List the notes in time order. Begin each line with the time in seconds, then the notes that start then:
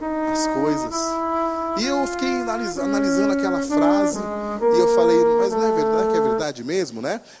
0.00 D#4
0.90 E4
1.81 F4
2.74 C#4
3.68 D4
4.13 G#3
4.59 A#3
5.49 A3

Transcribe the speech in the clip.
as coisas. E eu fiquei analisando aquela frase e eu falei, mas não é verdade que é verdade mesmo, né?